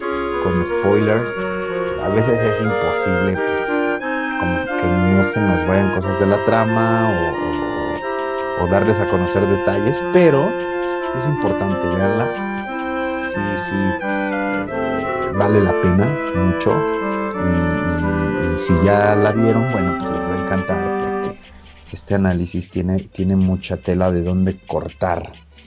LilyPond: <<
  \new Staff \with { instrumentName = "trumpet" } { \time 4/4 \tempo 4 = 90 cis''2. dis''4 | f''4 g''4 gis''8 g''8 f''4 | g''8 gis''8 ais''4 a''4 ais''4~ | ais''4 a''2.~ |
a''2 g''2 | a''4 g''8 f''8 e''4 d''4 | e''8 d''8 c''4 d''4 b'4 | c''8 d''8 e''4 d''2 | }
  \new Staff \with { instrumentName = "clarinet" } { \time 4/4 gis'4 ais'2~ ais'8 c''8 | d''8 c''8 ais'4 c''4. ais'8~ | ais'4 c''2 d''4 | c''1~ |
c''4 d''2 c''4~ | c''4 b'4 c''8 fis'8 gis'8 a'8 | b'4 a'2 g'4~ | g'2 a'4 g'4 | }
  \new Staff \with { instrumentName = "clarinet" } { \time 4/4 f'2 fis'4. gis'8~ | gis'4 g'8 f'8 dis'4 f'4 | dis'8 f'8 g'4 f'2 | g'4 f'2.~ |
f'2. e'4 | f'8 e'8 d'4 c'4 f'4 | e'2 d'2 | g8 b8 c'2 b4 | }
  \new Staff \with { instrumentName = "bassoon" } { \time 4/4 cis'8 b8 ais8 gis8 fis8 f8 dis4 | ais4 dis'8 d'8 c'4 d'4 | dis'4 e'4 f'4 d'4 | e'4 f'2 f4 |
f'8 e'8 d'8 c'8 ais8 g8 c'4 | f4 g4 a8 c'8 b8 a8 | gis8 e8 a8 g8 fis4 g8 f8 | e8 d8 c4 fis4 g4 | }
>>